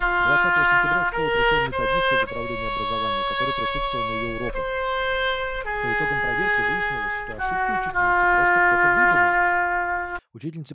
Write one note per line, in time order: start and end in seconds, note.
0.00 1.12 F4
1.12 1.68 A#4
1.72 2.26 C5
2.26 4.53 C#5
4.54 5.64 C5
5.64 7.34 G#4
7.37 7.92 F#4
7.92 10.19 F4